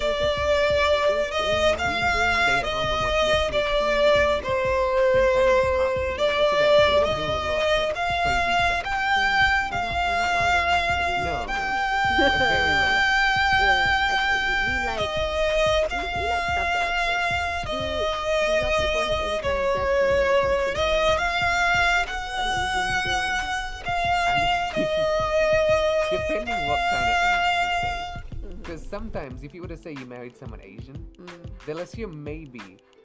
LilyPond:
\new Staff \with { instrumentName = "violin" } { \time 4/4 \tempo 4 = 68 d''4. dis''8 f''4 dis''4 | d''4 c''2 d''4 | dis''4 f''4 g''4 f''4~ | f''4 g''2.~ |
g''4 dis''4 f''2 | dis''2 cis''4. dis''8 | f''4 fis''2 f''4 | dis''2 f''2 | }